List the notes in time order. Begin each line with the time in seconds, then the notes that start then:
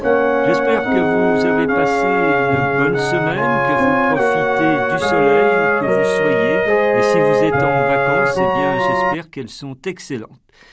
0.00 A#3 C#4 C#5 F#5
0.83 C4 D#4 G#4
1.67 C#4 F5
2.52 C#3
2.93 D#4 F#5
3.33 F4 C#5 G#5
3.78 C4
4.15 A#3 F#4 F#5
5.01 G#3 G#4 F5
5.82 F#3 A#4 D#5
6.64 G#3 G#4 C5
7.51 C#3 C#5 F5
8.34 F#3 F#4 A#5
8.77 F4